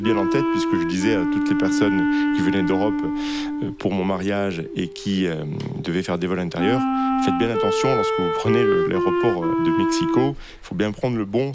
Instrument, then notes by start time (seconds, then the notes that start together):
clarinet
0.00 E4
0.97 D4
3.75 G4
6.56 C4
7.50 A4
8.44 G4
8.90 F4
9.38 E4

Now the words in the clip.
bien en tête, puisque je disais à toutes les personnes qui venaient d'Europe euh, pour mon mariage et qui euh, devaient faire des vols intérieurs, faites bien attention lorsque vous prenez l'aéroport euh, de Mexico. Il faut bien prendre le bon,